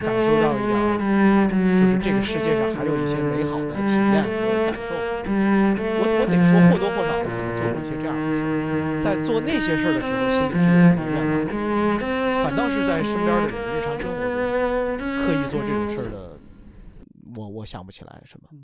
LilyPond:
\new Staff \with { instrumentName = "cello" } { \time 4/4 \tempo 4 = 120 a4 gis4 g4 fis4 | g8 a4 d2 g8~ | g8 a4 ais4 g4 a8~ | a8 f4 ais4 ais,4 dis8~ |
dis2. dis'4 | c'4 f4 dis4 gis4 | c'4 cis'4 gis4 ais4 | b2 cis'4 gis4 | }